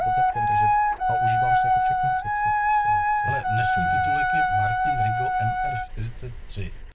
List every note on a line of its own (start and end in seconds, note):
0.00 0.31 F#5
0.33 0.95 G#5
0.98 2.21 F#5
2.21 3.42 G#5
3.42 5.89 F#5